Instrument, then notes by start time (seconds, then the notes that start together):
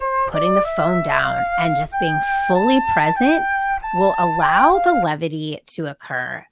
flute
0.00 C5
0.32 D5
0.64 E5
1.23 F5
1.91 G5
2.54 A5
3.16 G5
3.81 A5
4.40 G5
4.73 F5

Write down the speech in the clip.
putting the phone down and just being fully present will allow the levity to occur.